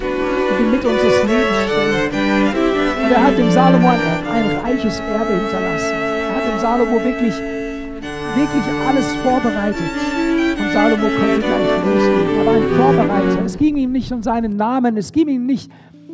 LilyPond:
<<
  \new Staff \with { instrumentName = "violin" } { \time 4/4 \tempo 4 = 142 b'2 d''4 e''4 | fis''4 g''8. f''16 e''2 | d''4 g''4 f''4 e''4~ | e''1~ |
e''2. fis''4~ | fis''2. a''4~ | a''8 g''8 fis''4 e''4 d''4 | b'4 a'4 g'4 fis'4 | }
  \new Staff \with { instrumentName = "violin" } { \time 4/4 fis'2 b'4 cis''4 | d''8 c''8 b'4 g'4 a'4~ | a'4 ais'4 a'2~ | a'1~ |
a'1~ | a'1~ | a'2~ a'8 g'8 fis'4 | g'4. fis'4 e'16 d'16 cis'4 | }
  \new Staff \with { instrumentName = "viola" } { \time 4/4 d'2 fis'4 a'4~ | a'4 d'4 e'8 d'8 c'4 | d'2. cis'4~ | cis'1~ |
cis'2. d'4~ | d'2. e'8 d'8 | e'4 d'4 cis'4 d'4~ | d'4.~ d'16 c'16 b8 cis'16 b16 ais4 | }
  \new Staff \with { instrumentName = "cello" } { \time 4/4 b8 cis'8 d'8 cis'8 b4 a8 g8 | d4 g4 c'8 b8 a8 g8 | f4. e8 d4 a4~ | a1~ |
a2. d4~ | d2 d'4 cis'4~ | cis'4 d'4 a4 b8 a8 | g4 d4 e4 fis4 | }
>>